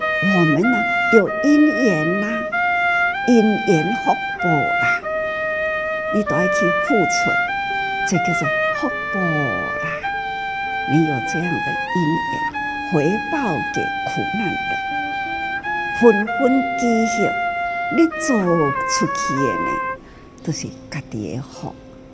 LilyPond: \new Staff \with { instrumentName = "trumpet" } { \time 4/4 \tempo 4 = 96 dis''4 f''4 dis''2 | f''4 g''2 f''4 | dis''2 d''4 f''4 | g''4 f''8 dis''8 d''2 |
g''2~ g''16 gis''8. ais''4 | gis''2 g''2~ | g''4 gis''4 f''2~ | f''4 dis''8 cis''8 c''8 cis''8 c''4 | }